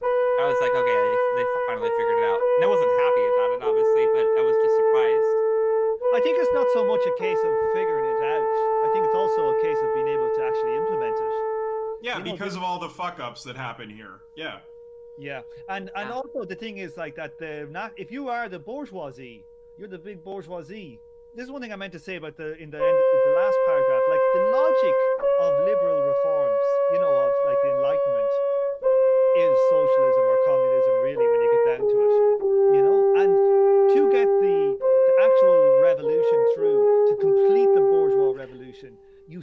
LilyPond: \new Staff \with { instrumentName = "horn" } { \time 4/4 \tempo 4 = 50 b'4. ais'8 b'4 a'4~ | a'4 b'4 a'2~ | a'2 ais'2~ | ais'1~ |
ais'2. c''4~ | c''4 cis''2. | c''2 ais'8 gis'8 g'4~ | g'4 c''4 ais'8 gis'8 g'4 | }